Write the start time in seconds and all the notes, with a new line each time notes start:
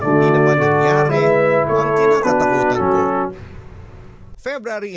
0.00 D3 A3 D5
0.06 F#4
0.57 F#4 A4
1.08 G#3 E4 B4 E5
1.66 A3 A4 C#5
2.23 B3 D4 F#4 B4
2.74 F#3 C#4 A4